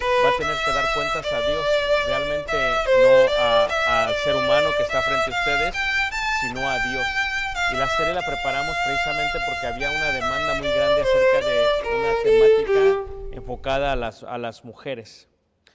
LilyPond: \new Staff \with { instrumentName = "violin" } { \time 4/4 \tempo 4 = 147 b'4 e''2 d''4~ | d''2 e''4 c''4 | d''4 e''4 d''2 | e''4 f''4 g''4 a''4 |
g''2~ g''8 f''8 e''4 | f''1 | g''4 e''4 d''4 c''4 | d''4 ais'4 a'4 g'4 | }